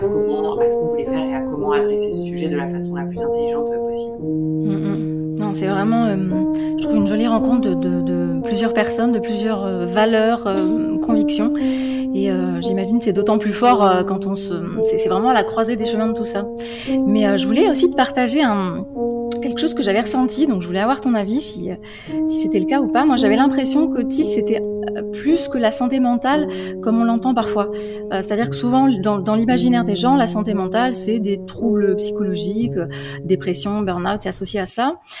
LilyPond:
\new Staff \with { instrumentName = "tuba" } { \time 4/4 \tempo 4 = 57 gis8 ais8 c'8 gis8 f4 ais4 | dis2 dis'8 d'8 c'4 | ais2 dis'8 d'8 c'4 | ais8 gis8 g4 a4 ais4 |
c'4 cis'4 ais4 gis4~ | gis4 dis'4 c'4 gis4 | cis'4 fis4 gis4 cis4 | f4 fis4 gis4 cis4 | }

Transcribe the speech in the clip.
comment, à ce qu'on voulait faire et à comment adresser ce sujet de la façon la plus intelligente possible. Mm, mm. Non, c'est vraiment, euh, je trouve, une jolie rencontre de, plusieurs personnes, de plusieurs euh, valeurs, euh, convictions. Et j'imagine c'est d'autant plus fort quand on se, c'est vraiment à la croisée des chemins de tout ça. Mais je voulais aussi te partager un, quelque chose que j'avais ressenti, donc je voulais avoir ton avis si, si c'était le cas ou pas. Moi, j'avais l'impression que TIL, c'était euh, plus que la santé mentale comme on l'entend parfois. Euh, c'est-à-dire que souvent, dans, l'imaginaire des gens, la santé mentale, c'est des troubles psychologiques, euh, dépression, burn-out, c'est associé à ça.